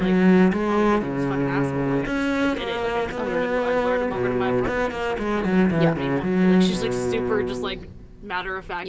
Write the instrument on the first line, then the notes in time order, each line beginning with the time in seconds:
cello
0.00 F#3
0.52 G#3
1.02 C#3
2.05 C#4
2.57 A#3
3.11 B3
4.12 B2
4.68 B3
4.90 A#3
5.18 G#3
5.44 F#3
5.70 E3
5.96 C#3
6.22 F#3
6.72 B2